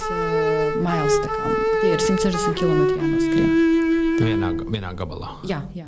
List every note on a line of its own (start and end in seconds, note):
0.00 0.86 A4
0.88 1.28 G#4
1.28 2.33 A4
2.33 2.54 G#4
2.56 2.99 F#4
2.99 4.70 E4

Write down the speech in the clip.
uh, miles, tie ir 160 km jānoskrien. Vienā, vienā gabalā. Jā, jā.